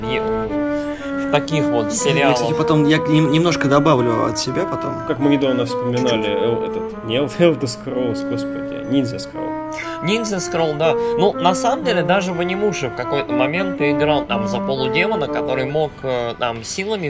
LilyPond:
\new Staff \with { instrumentName = "bassoon" } { \time 4/4 \tempo 4 = 122 a4 d'4 cis'4 d'4 | b4 ais4 b4 cis'4 | dis'4 e'4. dis'8 cis'8 b8 | a2 gis2 |
cis'2. dis'4 | e'4 f'4 ais4 c'4 | f4 f'4. e'8 d'8 cis'8 | d'4 g4 a4 d4 | }